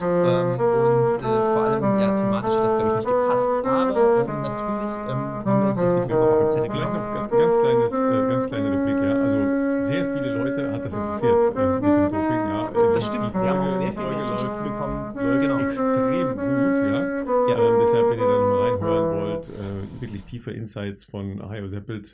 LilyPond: \new Staff \with { instrumentName = "bassoon" } { \time 4/4 \tempo 4 = 99 f4 ais4 a4 g4 | a4 b4 c'8 ais8 gis4~ | gis4 g8 f8 dis4 gis4 | ais4 c'4 cis'2~ |
cis'2 gis8 ais8 c'8 d'8 | dis'4 ais8 gis8 fis4 gis4~ | gis4 cis'4 c'4 cis'4~ | cis'8 b8 ais4 b4 e4 | }